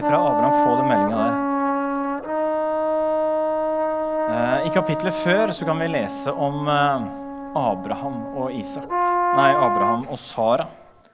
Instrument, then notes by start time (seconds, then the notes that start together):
trombone
0.00 D4
1.12 C#4
2.23 D#4
5.56 C#4
8.89 F4